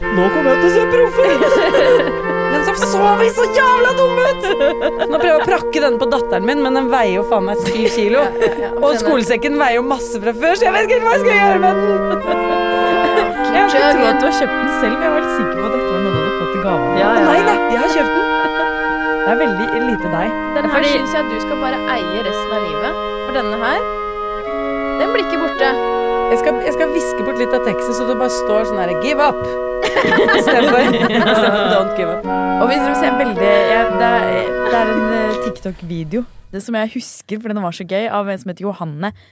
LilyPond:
<<
  \new Staff \with { instrumentName = "flute" } { \time 4/4 \tempo 4 = 54 c''1 | d''1~ | d''2~ d''8 dis''8 f''4 | g''4 dis''2 f''4 |
g''2 dis''2~ | dis''2 e''4 fis''4 | dis''1 | e''4 fis''4 e''4 dis''4 | }
  \new Staff \with { instrumentName = "oboe" } { \time 4/4 a'4 ais'4 a'8 ais'8 c''4~ | c''8 ais'2.~ ais'8~ | ais'2. c''4 | g'2 c''4 ais'4~ |
ais'2 c''2~ | c''2 cis''2 | b'1~ | b'4 ais'8 b'8 cis''8 ais'8 b'4 | }
  \new Staff \with { instrumentName = "clarinet" } { \time 4/4 f'4 g'2 f'4~ | f'1~ | f'2 g'4 f'4 | d'4 dis'8 f'8 g'4 f'4 |
dis'1 | gis'2. fis'4~ | fis'1 | gis'4 cis'4 fis'2 | }
  \new Staff \with { instrumentName = "bassoon" } { \time 4/4 f4. e8 f8 g8 a8 f8 | ais1~ | ais4. a8 g4 a4 | b4 c'2 d'4 |
dis'4 dis4 gis2~ | gis2 cis'4 ais4 | b2. ais4 | gis4 fis8 gis8 ais8 fis8 b4 | }
>>